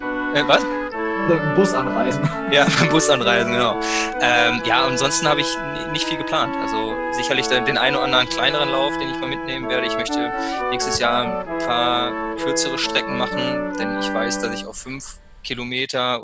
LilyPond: <<
  \new Staff \with { instrumentName = "flute" } { \time 4/4 \tempo 4 = 131 b'2 cis''4 d''4 | e''2 d''4 e''4 | fis''2 gis''2~ | gis''2 a''4 gis''4 |
fis''2 gis''2~ | gis''4 e''4 fis''2 | e''8 d''8 e''8 d''8 cis''4 b'4 | cis''4 d''4 b'2 | }
  \new Staff \with { instrumentName = "oboe" } { \time 4/4 fis'4. gis'8 a'2 | b'4 a'2 b'4 | cis''4 b'2.~ | b'2 cis''4 gis'4 |
cis''4 b'2.~ | b'4 cis''4 a'4 d''8 cis''8 | b'8 a'8 gis'4 a'4 gis'4 | a'2 g'2 | }
  \new Staff \with { instrumentName = "clarinet" } { \time 4/4 d'2 e'4 d'4~ | d'4 cis'4 fis'4 g'8 fis'8 | e'4 dis'4 e'2~ | e'1~ |
e'4 dis'4 e'2~ | e'2 d'8 e'8 fis'4 | b4 e'2.~ | e'4 d'2. | }
  \new Staff \with { instrumentName = "bassoon" } { \time 4/4 b,4 b4 a8 g8 fis4 | g4 a4 d4 g4 | a4 b4 e2 | e'4 dis'4 cis'4 b4 |
a4 b4 e2~ | e4 a4 d'8 cis'8 b8 a8 | gis8 fis8 e4 a4 e4 | a8 g8 fis4 g2 | }
>>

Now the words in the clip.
Äh, was? Bus anreisen. Ja, Bus anreisen, genau. Ähm, ja, ansonsten habe ich nicht viel geplant. Also sicherlich den einen oder anderen kleineren Lauf, den ich mal mitnehmen werde. Ich möchte nächstes Jahr ein paar kürzere Strecken machen, denn ich weiß, dass ich auf fünf Kilometer